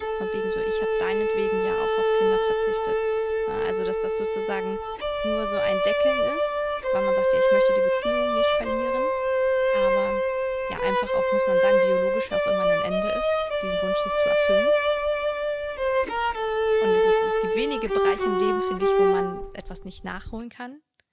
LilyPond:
\new Staff \with { instrumentName = "violin" } { \time 4/4 \tempo 4 = 99 a'1~ | a'1~ | a'16 d''2. c''8.~ | c''4~ c''16 d''4 c''4.~ c''16~ |
c''4.~ c''16 b'8 c''4.~ c''16~ | c''16 d''4 dis''4 d''4.~ d''16~ | d''2 c''8 ais'8 a'4~ | a'4. g'8 fis'4 g'4 | }